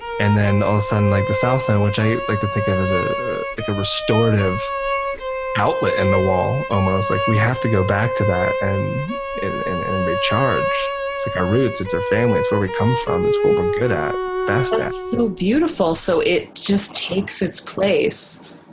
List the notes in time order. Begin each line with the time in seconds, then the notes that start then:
0.00 A#4
0.43 C5
1.99 C#5
3.57 D#5
4.37 C#5
5.19 C5
6.70 C#5
7.52 C5
9.08 C#5
11.85 B4
12.67 A#4
13.06 G#4
13.83 F#4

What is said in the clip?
and then all of a sudden like the south node which i like to think of as a like a restorative outlet in the wall almost like we have to go back to that and and and, and recharge it's like our roots it's our family it's where we come from it's what we're good at best at That's so beautiful. So it just takes its place.